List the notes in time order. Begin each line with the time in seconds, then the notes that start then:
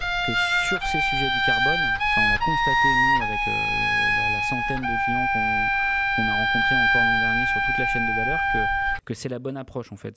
0.00 F5
0.80 G5
1.99 G#5
2.40 A#5
3.20 G#5
4.82 G5